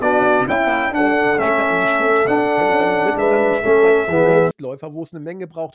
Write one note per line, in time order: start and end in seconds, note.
0.00 0.45 B3
0.00 0.47 D4
0.00 0.46 F#4
0.00 0.46 D5
0.46 0.90 C#4
0.46 0.92 E4
0.46 0.91 E4
0.46 0.93 G5
0.90 1.35 D4
0.90 1.36 D4
0.90 3.18 A4
0.90 1.38 F#5
1.36 2.27 A3
1.36 2.27 C#4
1.36 2.27 E5
2.27 3.62 D4
2.27 2.69 D4
2.27 3.17 F#5
2.69 3.14 C#4
3.15 3.60 G#3
3.15 3.63 B4
3.15 4.51 E5
3.62 4.08 A3
3.62 4.07 C#4
3.62 4.06 A4
4.06 4.51 E3
4.06 4.51 B3
4.06 4.51 G#4